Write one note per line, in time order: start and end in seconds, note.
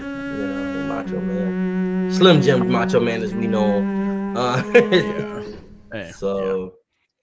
0.00 1.05 C#4
1.05 3.27 F#3
3.31 4.41 G3
4.41 5.52 G#3